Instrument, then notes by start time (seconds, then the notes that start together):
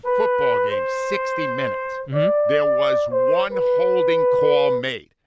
horn
0.03 B4
0.69 C5
2.12 D5
3.11 C5
3.49 B4